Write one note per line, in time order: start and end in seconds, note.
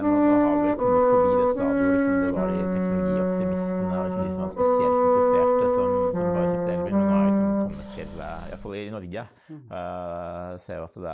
0.00 0.77 D4
0.77 1.54 B3
1.54 2.33 C#4
2.35 4.52 F#3
4.55 6.12 B3
6.12 6.89 F3
6.89 7.68 G3